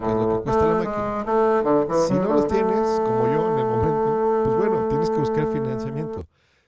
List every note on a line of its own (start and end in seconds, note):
0.00 0.39 A2
0.46 0.83 A3
0.83 1.25 G#3
1.25 1.63 A3
1.63 1.84 D3
1.88 2.08 E3
2.08 2.28 F#3
2.28 2.48 D3
2.48 6.20 A3